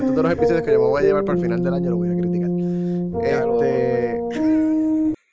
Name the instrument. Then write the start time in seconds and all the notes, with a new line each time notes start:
tuba
0.00 C4
0.37 A#3
0.66 A3
0.99 G3
1.27 F3
3.13 A#3
4.35 D#4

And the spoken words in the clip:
Estos son los episodios que yo me voy a llevar para el final del año. Lo voy a criticar. este.